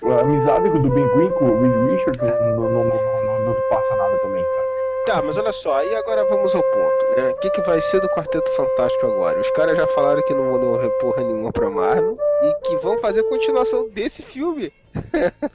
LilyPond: \new Staff \with { instrumentName = "horn" } { \time 4/4 \tempo 4 = 138 a'2 b'4 c''4~ | c''4 d''4 c''2~ | c''1~ | c''4 cis''4 c''2~ |
c''4 d''2 c''4~ | c''1~ | c''2~ c''8 ais'8 a'4 | d''4 c''8 ais'8 a'2 | }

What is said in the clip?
A amizade do Ben Quinn com o Reed Richards não, não, não, não, passa nada também, cara. Tá, mas olha só, aí agora vamos ao ponto, né? O que, que vai ser do Quarteto Fantástico agora? Os caras já falaram que não vão devolver porra nenhuma pra Marvel e que vão fazer continuação desse filme.